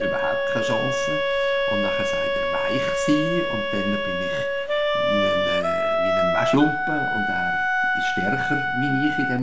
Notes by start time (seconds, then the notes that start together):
0.00 C#5
4.68 D5
5.62 E5
6.58 F#5